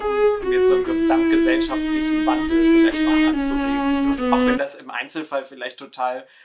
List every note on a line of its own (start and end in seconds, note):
0.00 0.41 G#4
0.42 0.84 F#4
0.86 1.68 E4
1.68 2.48 D#4
2.48 2.90 E4
2.92 3.33 D#4
3.33 4.16 C#4
4.17 4.58 B3